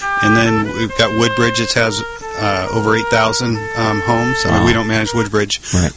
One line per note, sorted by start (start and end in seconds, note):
0.00 0.44 G4
0.44 0.64 A4
0.64 0.86 B4
0.88 1.75 C5
1.75 2.19 A#4
2.21 2.65 A4
2.65 3.53 A#4
3.53 5.05 A4
5.05 5.27 A#4